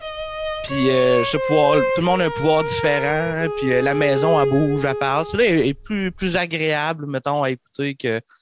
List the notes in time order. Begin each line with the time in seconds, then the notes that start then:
0.00 D#5
0.68 C#5
1.34 C5
2.03 A#4
3.38 G#4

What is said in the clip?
Puis euh, ce pouvoir, tout le monde a un pouvoir différent, puis euh, la maison, elle bouge, elle parle. Celui-là est, est plus, plus agréable, mettons, à écouter que